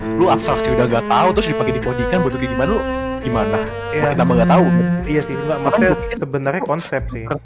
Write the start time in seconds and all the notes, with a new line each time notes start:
0.00 A2
0.42 A3
0.92 G#3
1.36 A3
1.85 B3
2.30 C4
3.22 A3
3.67 A#3
4.14 F3
5.04 A#3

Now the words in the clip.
Lu abstraksi udah nggak tahu terus dipakai di codingan butuh kayak gimana lu gimana? Ya, makin tambah nggak tahu kan? Iya sih enggak maksudnya sebenarnya konsep sih.